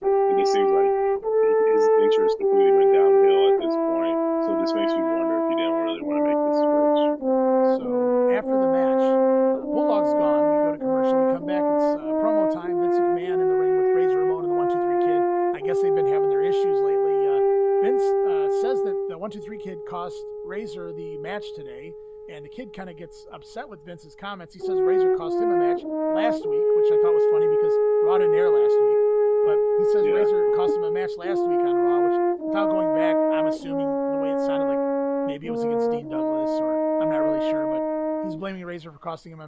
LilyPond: \new Staff \with { instrumentName = "horn" } { \time 4/4 \tempo 4 = 50 g'4 a'4 g'4 e'4~ | e'4 d'4 c'8 b8 c'4 | d'4 c'8 d'8 dis'8 f'8 fis'4 | f'4 g'2. |
gis'1~ | gis'8 fis'8 f'8 dis'8 gis'2~ | gis'2 f'4 dis'4 | cis'4. ais8 dis'2 | }